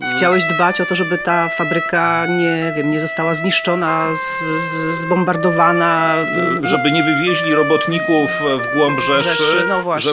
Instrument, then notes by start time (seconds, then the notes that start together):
trumpet
0.01 F#5
0.32 E5
0.62 D5
1.28 E5
1.93 F#5
2.60 E5
3.86 C5
5.32 D5
5.96 E5
6.62 F5
7.26 D5
7.90 D#5
8.58 D5
8.87 C5
9.19 A#4